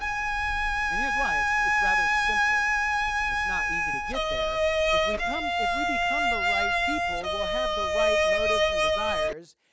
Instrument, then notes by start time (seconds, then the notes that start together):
violin
0.00 G#5
4.13 D#5
5.19 F5
7.23 D#5